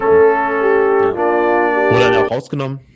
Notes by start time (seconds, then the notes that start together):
0.00 A3 C#4 A4
0.61 G4
1.13 A#3 D4 F4 D5
1.72 G4